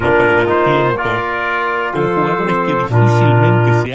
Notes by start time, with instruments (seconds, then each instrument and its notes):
0.00 tuba A#3, trombone D4, clarinet F4, trumpet A#4
0.44 trombone D#4, trumpet C5
0.96 trombone F4, clarinet A#4, trumpet D5
1.92 tuba F3, clarinet A4, trumpet C5
2.43 trombone C4
2.89 tuba A#2, trombone D4, clarinet F4, trumpet A#4